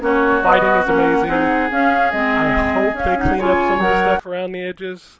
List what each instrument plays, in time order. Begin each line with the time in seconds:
0.00 bassoon A#3, clarinet C#4, oboe F#4, flute C#5
0.43 bassoon B3, clarinet B3, flute D#5
0.84 bassoon A#3, clarinet C#4, flute F#5
1.27 bassoon C4, clarinet D#4, oboe G#4
1.71 clarinet C#4, bassoon C#4, flute F5
2.11 bassoon G#3, clarinet C4, flute D#5
2.92 bassoon C#4, clarinet C#4, flute F5
3.17 clarinet D#4, flute F#5
3.37 bassoon C#3, clarinet F4, oboe C#5, flute G#5
3.78 bassoon F#3, clarinet A#4, flute F#5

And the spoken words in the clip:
The fighting is amazing. I hope they clean up some of the stuff around the edges.